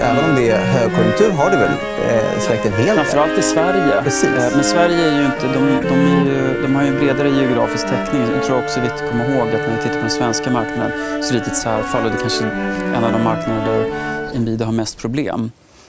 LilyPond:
<<
  \new Staff \with { instrumentName = "clarinet" } { \time 4/4 \tempo 4 = 134 f''4 cis''4 dis''4 f''4 | dis''2 cis''4 dis''4 | f''4 g''4 f''2 | dis''8 d''8 c''4 ais'2 |
d''4 e''4. f''4. | fis''1~ | fis''8 e''8 fis''2.~ | fis''4 e''2 fis''4 | }
  \new Staff \with { instrumentName = "violin" } { \time 4/4 cis''4 ais'4 c''4 cis''4~ | cis''4 c''4 ais'4 gis'4~ | gis'4 g'4 c''4 ais'4~ | ais'4 a'4 f'2~ |
f'4 ais'4 a'2~ | a'1~ | a'2 cis''4 fis'4 | b'2 a'2 | }
  \new Staff \with { instrumentName = "cello" } { \time 4/4 gis'4 fis'2 gis'4~ | gis'2 f'4 dis'4 | cis'4 dis'2 d'4 | ais4 c'4 d'2~ |
d'2 cis'4 d'4~ | d'1~ | d'2 cis'4 d'4~ | d'2 cis'4 a4 | }
  \new Staff \with { instrumentName = "cello" } { \time 4/4 cis4 fis4 f8 dis8 cis4 | gis2 ais4 c'4 | cis'2 gis4 ais4 | dis4 f4 ais,2 |
ais4 a8 g8 a4 d4~ | d1 | d'4. cis'8 b8 ais8 b8 a8 | g8 fis8 g8 e8 a4 d4 | }
>>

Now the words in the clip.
Även mm. om det är högkonjunktur har det väl eh, svängt en hel del. Framförallt i Sverige. Precis. Eh, men Sverige är ju inte, de, de, är ju, de har ju en bredare geografisk täckning. Jag tror också är viktigt att komma ihåg att när vi tittar på den svenska marknaden så är det ett särfall. Och det är kanske en av de marknader där Inwido har mest problem.